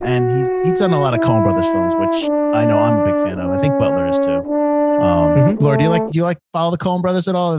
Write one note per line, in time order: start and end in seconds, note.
0.01 1.11 F#4
1.11 2.22 E4
2.22 3.33 D4
3.36 4.44 C#4
4.44 5.55 D4
5.56 6.11 A3